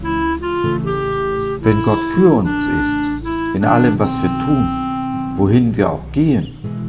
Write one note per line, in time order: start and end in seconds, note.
0.02 0.39 E4
0.39 0.79 F4
0.83 1.60 G4
1.60 2.40 E4
2.41 3.21 D4
3.21 3.58 E4
3.58 3.97 D4
3.97 5.57 C4